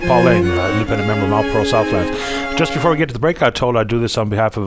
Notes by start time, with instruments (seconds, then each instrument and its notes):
0.00 cello F3, viola F4, violin C5 G#5
0.41 cello A#3, violin C#5 F#5
0.62 cello C4, viola D#4
0.85 cello C#4, viola C#4, violin G#4 F5
1.34 violin G#5
1.73 cello C4, viola D#4
2.15 viola C#4, cello C#4, violin F5